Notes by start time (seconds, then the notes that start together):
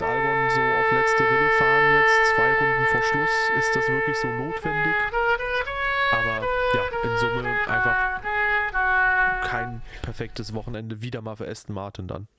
0.00 A4
4.62 G#4
5.12 A#4
5.38 B4
5.65 C#5
6.41 B4
6.91 A#4
7.43 G#4
7.67 F#4
8.23 G#4
8.72 F#4